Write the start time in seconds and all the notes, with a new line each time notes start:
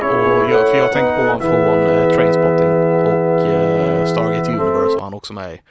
0.00 C#4 E4 G#4 C#5
0.25 B3
0.46 A3 C#5 F#5
0.93 B3 D#4 B4
1.15 A4
1.38 E3 B3 G#4 E5
4.55 A3 C4 A4